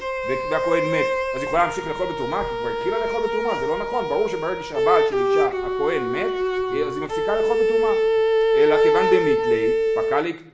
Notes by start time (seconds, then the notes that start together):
0.00 C5
1.59 A#4
4.73 A4
5.11 G4
5.51 F#4
7.08 A4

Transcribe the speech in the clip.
והכהן מת, אז היא יכולה להמשיך לאכול בתרומה? כי כבר התחילה לאכול בתרומה, זה לא נכון, ברור שברגע שהבעל של אישה, הכהן מת, אז היא מפסיקה לאכול בתרומה. אלא כיוון דמית לי, פקע לי